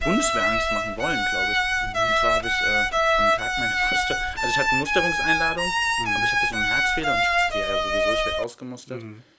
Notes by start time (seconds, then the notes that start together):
0.01 E5
0.99 F#5
1.94 E5
2.43 F#5
2.91 E5
3.38 F#5
4.36 A5
4.85 G#5
5.57 A#5
6.05 G#5
6.52 F#5
7.03 F5
7.50 D#5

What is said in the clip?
Bundeswehr Angst machen wollen, glaube ich. Und zwar habe ich äh, am Tag meiner Muster, also ich hatte eine Musterungseinladung, aber ich habe so einen Herzfehler und ich wusste ja sowieso, ich werde ausgemustert.